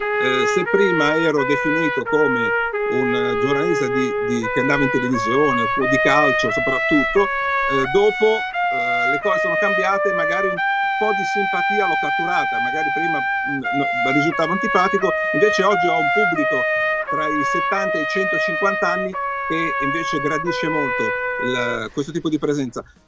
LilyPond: \new Staff \with { instrumentName = "trumpet" } { \time 4/4 \tempo 4 = 88 gis'4 ais'4 b'4 ais'4 | gis'2~ gis'8 b'4 cis''8~ | cis''8 dis''4 e''4 cis''4 fis''8~ | fis''8 f''4 dis''4 d''4 g''8~ |
g''1 | f''4 cis''4 dis''4 f''4 | dis''4 cis''4 dis''2 | cis''2 b'2 | }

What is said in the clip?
eh, se prima ero definito come un giornalista di, di, che andava in televisione, di calcio soprattutto, eh, dopo eh, le cose sono cambiate, magari un po' di simpatia l'ho catturata, magari prima mh, risultavo antipatico, invece oggi ho un pubblico tra i 70 e i 150 anni che invece gradisce molto il, questo tipo di presenza.